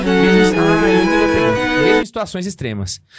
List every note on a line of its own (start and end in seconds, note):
0.00 0.50 F#3
0.00 0.27 C#4
0.00 0.53 A4
0.00 0.52 F#5
0.27 0.52 D#4
0.52 0.80 E3
0.52 1.54 E4
0.52 0.78 G#4
0.52 1.52 G#5
0.79 1.05 F#3
0.79 1.03 A4
1.03 1.28 G#3
1.03 1.78 B4
1.28 1.53 A3
1.53 2.03 B3
1.53 2.03 D#4
1.53 2.03 F#5
1.78 2.03 A4